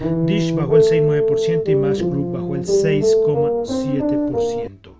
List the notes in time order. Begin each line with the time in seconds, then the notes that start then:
0.00 E3
0.68 A3
1.65 G3
1.99 F3
2.67 G3
3.00 A3
3.33 A#3
3.68 C4
3.99 D4
4.33 A#3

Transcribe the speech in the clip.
Dish bajó el 6,9% y Mash Group bajó el 6,7%.